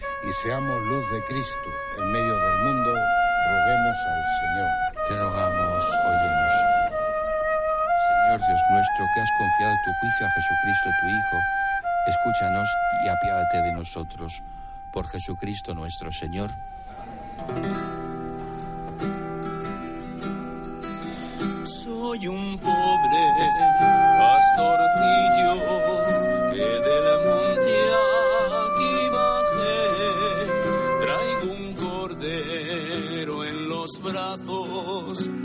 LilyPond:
\new Staff \with { instrumentName = "flute" } { \time 4/4 \tempo 4 = 61 cis''2 dis''4 f''4 | fis''4 dis''4 f''4 dis''4 | f''8 fis''8 gis''4 g''2 | f''2 g''2~ |
g''1~ | g''2. gis''4 | g''4 f''4 dis''4 d''4 | c''4 d''2 c''4 | }